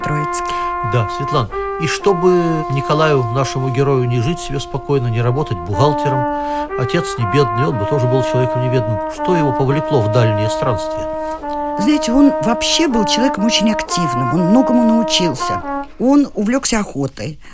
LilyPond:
\new Staff \with { instrumentName = "trombone" } { \time 4/4 \tempo 4 = 121 f'2. g'4 | f'1~ | f'2.~ f'8 d'8~ | d'4. g'4 f'4 dis'8~ |
dis'2~ dis'8 d'4 dis'8~ | dis'2. d'4 | dis'2 d'4 dis'4 | f'4 dis'2 f'8 cis'8 | }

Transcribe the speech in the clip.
Троицке. Да, Светлана. И чтобы Николаю, нашему герою, не жить себе спокойно, не работать бухгалтером, отец не бедный, он бы тоже был человеком неведным. Что его повлекло в дальние странствия? Знаете, он вообще был человеком очень активным, он многому научился. Он увлекся охотой,